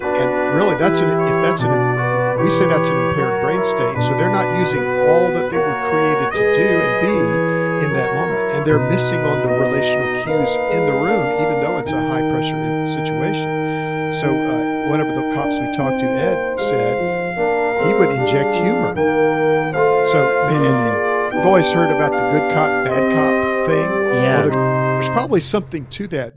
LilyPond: <<
  \new Staff \with { instrumentName = "trumpet" } { \time 4/4 \tempo 4 = 76 b'4. cis''8 d''4 cis''4~ | cis''4 b'2 cis''4 | dis''4 cis''2 b'4 | dis''4 f''2 g''4~ |
g''1~ | g''4 f''2. | g''4 f''4 d''4 g''4 | f''4 dis''4 d''4 c''4 | }
  \new Staff \with { instrumentName = "horn" } { \time 4/4 fis'4 g'4 fis'8 b'4. | ais'4 fis'2 ais'4 | b'2 ais'4 fis'4~ | fis'4 b'4 ais'2~ |
ais'1 | c''2 ais'4 gis'4 | ais'4 c''4 ais'8 gis'8 g'4~ | g'1 | }
  \new Staff \with { instrumentName = "trombone" } { \time 4/4 d'4 e'4 d'8 fis'8 g'4 | fis'8 e'8 d'4 b4 fis'4 | gis'2 fis'8 e'8 dis'4~ | dis'2 d'4 dis'4~ |
dis'1~ | dis'2 d'8 c'8 d'4 | ais4 f'2 d'4~ | d'4 c'4. b8 dis'4 | }
  \new Staff \with { instrumentName = "tuba" } { \time 4/4 b4 e4 b,4 e4 | fis4 b,4 b4 ais4 | gis8 fis8 e4 fis4 b,4 | b4 ais8 gis8 ais4 dis4~ |
dis2 dis'4. d'8 | c'8 ais8 gis8 f8 ais8 gis8 g8 f8 | dis4 a4 ais4 b4~ | b4 c'4 g4 c4 | }
>>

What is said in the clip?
and really that's an if that's an we say that's an impaired brain state so they're not using all that they were created to do and be in that moment and they're missing on the relational cues in the room even though it's a high pressure eh, situation so uh, one of the cops we talked to ed said he would inject humor so hmm. and, we've always heard about the good cop bad cop thing yeah well, there's there's probably something to that.